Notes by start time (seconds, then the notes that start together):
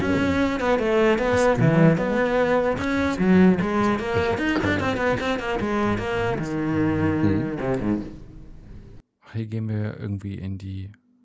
0.00 C#4
0.59 B3
0.78 A3
1.18 B3
1.59 E3
1.97 B3
2.77 C#4
3.18 F#3
3.61 G#3
3.99 A#3
4.38 D#4
4.64 D4
4.79 C4
4.96 B3
5.20 C4
5.39 A#3
5.60 G#3
5.98 A#3
6.38 D#3
7.59 C3
7.80 G#2